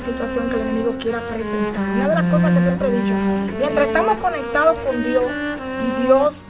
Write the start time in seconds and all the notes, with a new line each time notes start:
0.01 C4
1.07 A#3
1.39 G#3
1.76 G3
2.10 F3
2.78 G3
3.50 A3
4.18 A#3
4.88 D#4
5.24 D4
5.58 C4